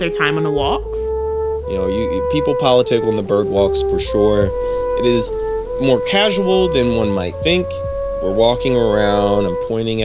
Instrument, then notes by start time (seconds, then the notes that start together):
horn
0.00 G#4
0.81 A4
1.62 B4
2.83 A4
3.24 G4
4.05 C5
4.45 B4
5.27 A4
5.65 B4
7.30 C#5
8.50 B4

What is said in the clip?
their time on the walks? You know, you, people politic on the bird walks for sure. It is more casual than one might think. We're walking around, I'm pointing